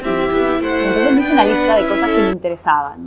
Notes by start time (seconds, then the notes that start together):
0.00 C4 E4 G4 E5
0.32 B3
0.58 A3 C5 F#5
1.15 B3 D4 B4 G5
1.46 F#5
1.75 C#4 E4 E5
2.04 A4